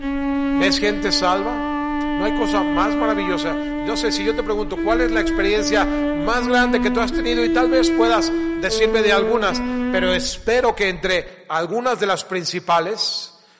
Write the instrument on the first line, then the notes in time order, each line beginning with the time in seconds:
viola
0.00 C#4
0.79 D4
4.75 E4
5.56 D4
6.33 B3
7.12 E4
8.67 A3
9.49 B3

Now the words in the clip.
¿Ves gente salva? No hay cosa más maravillosa. Yo sé, si yo te pregunto, ¿cuál es la experiencia más grande que tú has tenido? Y tal vez puedas decirme de algunas, pero espero que entre algunas de las principales